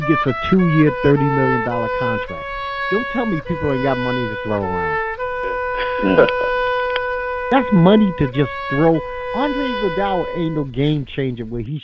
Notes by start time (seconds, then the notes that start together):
0.00 D5
0.26 E5
0.58 C#5
0.85 B4
1.15 A4
1.69 B4
2.27 C#5
3.45 B4
4.61 A4
5.17 B4
8.33 C#5
8.93 B4